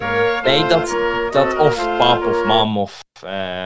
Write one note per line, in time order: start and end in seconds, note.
0.00 0.42 A#3
0.00 0.44 A#4
0.00 0.43 C#5
0.00 0.88 F5
0.42 0.86 A3
0.42 1.31 F4
0.42 0.86 C5
0.86 1.33 A#3
0.86 1.30 A#4
0.86 1.29 C#5
1.29 1.55 C4
1.29 1.75 F#4
1.29 1.54 A4
1.29 1.73 D#5
1.54 1.77 A#3
1.54 1.76 A#4
1.74 2.20 A3
1.74 2.63 F4
1.74 2.20 C5
1.74 2.18 F5
2.20 2.64 A#3
2.20 2.64 A#4
2.20 2.64 C#5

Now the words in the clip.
eh, Nee, dat, dat of pap of mam of eh,